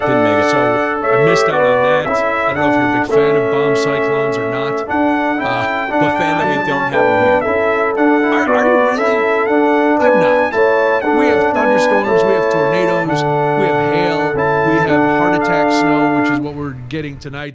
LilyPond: <<
  \new Staff \with { instrumentName = "trumpet" } { \time 4/4 \tempo 4 = 117 fis''2 e''4 d''4 | e''4 fis''4 e''2~ | e''4. fis''4 g''4 fis''8 | g''8 a''4 g''4 e''4 fis''8~ |
fis''8 d''4 e''4 fis''4 gis''8~ | gis''8 a''4 fis''4 gis''4 a''8~ | a''4. fis''2~ fis''8 | a''4 fis''4 f''2 | }
  \new Staff \with { instrumentName = "horn" } { \time 4/4 d''2 cis''4 b'4 | a'1~ | a'1~ | a'4. b'4 a'4.~ |
a'8 b'4 a'2 b'8~ | b'8 cis''4 a'4 b'4 cis''8~ | cis''4. a'2~ a'8~ | a'1 | }
  \new Staff \with { instrumentName = "trombone" } { \time 4/4 a'2~ a'8 g'8 fis'4 | e'4 d'4 cis'2~ | cis'4. d'4 e'4 d'8~ | d'4 cis'8 d'4 e'4 d'8 |
e'8 fis'4 e'4 d'4.~ | d'8 e'4 d'2 e'8~ | e'4. d'2~ d'8 | e'4 d'2. | }
  \new Staff \with { instrumentName = "tuba" } { \time 4/4 d'2 a4 b4 | cis'4 d'4 a2~ | a4. d'4 cis'4 d'8~ | d'8 fis4 a8 b8 cis'4 d'8~ |
d'8 b4 cis'4 d'4 b8~ | b8 a4 d'8 cis'8 b4 a8~ | a4. d2~ d8 | cis'4 d'2. | }
>>